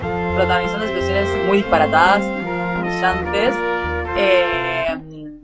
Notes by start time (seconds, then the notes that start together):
0.00 F3 A4 C5 F5
0.80 C4 G4 E5
1.23 A#3
1.61 A3 C4 F5
2.02 G3
2.40 F3 F4 A#4
2.82 A4 D#5
3.23 A#3 A#4 D5
4.03 F4 A4 C5